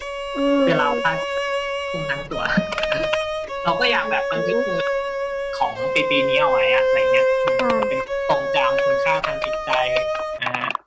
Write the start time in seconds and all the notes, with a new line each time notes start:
0.00 C#5
2.31 D#5
3.48 C#5
5.75 C5
8.07 C#5
9.23 D#5